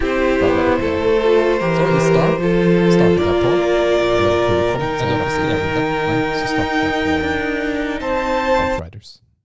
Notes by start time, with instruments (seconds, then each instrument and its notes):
0.00 cello C4, viola E4, violin G4 C5
0.40 cello B3
0.80 cello A3, violin A4
1.23 viola F4
1.59 cello E3, viola G4, violin A#4
2.37 cello F3, viola F4, violin A4
3.16 cello A#3, violin A#4 D5
3.99 cello A#2
4.78 cello D#3, viola D#4, violin G5
6.40 cello D#4
7.21 cello D4
8.00 cello C4, violin C5 A5